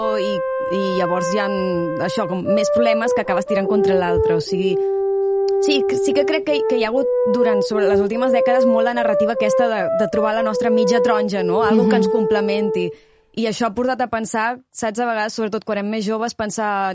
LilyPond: \new Staff \with { instrumentName = "horn" } { \time 4/4 \tempo 4 = 148 c''1~ | c''2 d''4. b'8 | c''8 d''8 g'4 a'4 g'4~ | g'1 |
a'4 b'2 g'4 | c''2 d''4 c''4 | e''4 d''8 c''8 b'2 | a'1 | }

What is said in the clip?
i, i llavors hi ha això, com més problemes que acabes tirant contra l'altre. O sigui, sí, sí que crec que, que hi ha hagut durant sobre les últimes dècades molt la narrativa aquesta de, de trobar la nostra mitja taronja, no? Algo que ens complementi. I això ha portat a pensar, saps, a vegades, sobretot quan érem més joves, pensar